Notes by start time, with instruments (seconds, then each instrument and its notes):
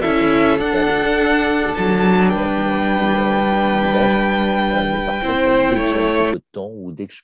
0.00 cello C#4, viola E4, violin A4 E5
0.58 cello D4, viola D4, violin F#5
1.74 cello F#3, violin A5
2.29 cello G3, violin B4 G5
5.22 cello C4, viola E4, violin C5
5.76 cello A3, violin C#5